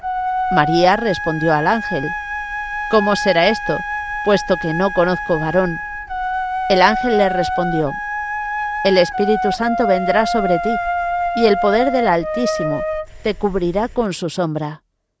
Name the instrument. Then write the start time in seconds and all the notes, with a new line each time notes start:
flute
0.00 F#5
0.88 G#5
6.08 F#5
7.85 G#5
9.11 F#5
9.57 F5
12.19 D#5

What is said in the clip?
María respondió al ángel, ¿Cómo será esto, puesto que no conozco varón? El ángel le respondió, El Espíritu Santo vendrá sobre ti, y el poder del Altísimo te cubrirá con su sombra.